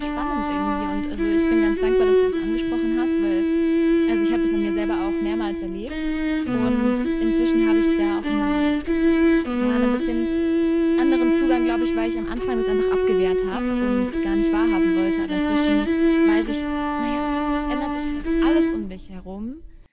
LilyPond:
\new Staff \with { instrumentName = "viola" } { \time 4/4 \tempo 4 = 102 d'2 e'4 fis'4 | e'1~ | e'2 dis'4 b4 | e'2 d'4 e'4 |
b4 e'2.~ | e'4 fis'2 b4 | e'2 d'4 e'4 | d'2. e'4 | }